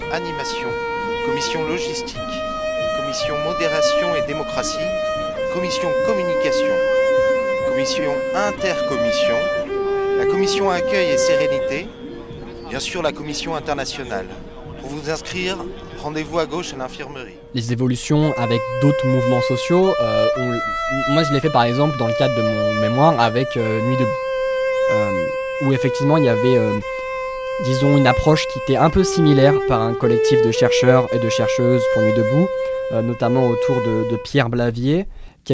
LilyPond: \new Staff \with { instrumentName = "violin" } { \time 4/4 \tempo 4 = 56 ais'2 dis''4 d''4 | dis''4 c''2. | d''4 g'4 c''4 ais'4~ | ais'1~ |
ais'4 c''4. d''8 e''4 | d''2 c''2 | b'4 c''2 g'4 | a'8 b'8 c''2 b'4 | }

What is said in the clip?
animation, commission logistique, commission modération et démocratie, commission communication, commission intercommission, la commission accueil et sérénité, bien sûr la commission internationale. Pour vous inscrire, rendez-vous à gauche à l'infirmerie. Les évolutions avec d'autres mouvements sociaux, euh, moi je l'ai fait par exemple dans le cadre de mon mémoire avec euh, Nuit debout, euh, où effectivement il y avait, disons, une approche qui était un peu similaire par un collectif de chercheurs et de chercheuses pour Nuit debout, euh, notamment autour de, Pierre Blavier, qui